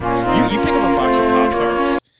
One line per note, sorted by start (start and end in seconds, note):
0.00 0.50 A#2
0.00 0.24 A#3
0.00 0.24 C#4
0.00 0.48 F4
0.24 0.49 C4
0.24 0.49 D#4
0.48 1.01 A#3
0.48 0.98 C#4
0.48 1.99 F4
0.48 0.99 A#4
0.98 1.51 A3
0.98 1.49 C4
0.98 1.51 C5
1.51 1.76 A#3
1.51 1.99 A#3
1.51 1.99 C#5
1.76 1.99 C#4